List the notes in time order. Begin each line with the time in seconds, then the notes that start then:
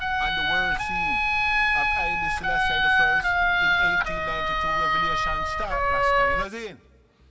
0.00 F#5
0.79 G#5
2.43 F#5
3.23 F5
4.05 D#5
5.69 C#5